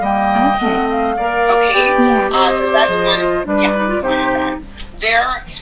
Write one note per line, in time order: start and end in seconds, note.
0.00 0.57 G3
0.00 0.58 A#3
0.00 1.15 D#5
0.00 0.59 G5
0.59 1.17 A3
0.59 1.16 C4
0.59 0.87 F#5
0.90 1.73 F5
1.16 1.73 A#3
1.16 1.72 A#4
1.16 2.30 D5
1.72 2.30 B3
1.72 2.86 G4
1.72 2.30 G5
2.30 2.87 C4
2.30 3.46 C5
2.30 2.59 D#5
2.59 2.87 D5
2.86 3.45 F3
2.86 3.15 G#4
2.86 3.44 D#5
3.17 3.44 F4
3.44 3.99 G3
3.44 3.72 D4
3.44 4.03 B4
3.44 4.02 D5
3.75 3.87 D#4
3.87 4.02 F4
3.99 4.56 C3
3.99 4.60 D#4
3.99 4.60 G4
3.99 4.59 C5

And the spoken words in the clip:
Okay. Okay? Yeah. Uh, so that's one, yeah, one event. There,